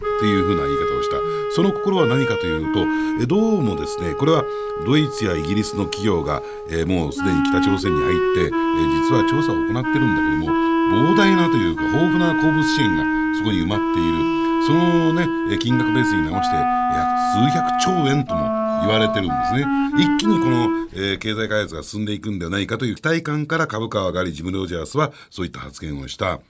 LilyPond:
\new Staff \with { instrumentName = "clarinet" } { \time 4/4 \tempo 4 = 92 gis'2. ais'4 | dis'4 gis'2.~ | gis'2. cis'4 | fis'4 e'2 dis'4 |
e'2 dis'2~ | dis'4 e'2. | dis'4 b2. | a4. b8 cis'8 d'8 e'4 | }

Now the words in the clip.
っていうふうな言い方をした。その心は何かというと、えどうもですね、これはドイツやイギリスの企業が、えーもうすでに北朝鮮に入って、えー実は調査を行ってるんだけども、膨大なというか豊富な鉱物資源がそこに埋まっている。そのね、金額ベースに直して、約数百兆円とも言われてるんですね。一気にこの、えー経済開発が進んでいくんではないかという期待感から株価は上がり、ジム・ロジャースはそういった発言をした。